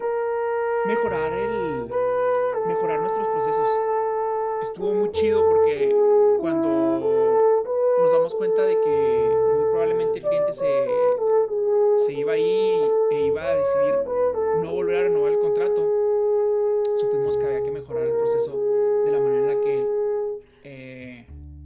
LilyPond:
\new Staff \with { instrumentName = "horn" } { \time 4/4 \tempo 4 = 94 ais'2. b'4 | a'2.~ a'8 gis'8 | a'4 gis'4 e'4 a'4 | b'4 a'2. |
d''8 cis''8 b'8 a'8 gis'4 a'4~ | a'4 cis''4 b'8 a'8 gis'4~ | gis'1 | ais'4 gis'2. | }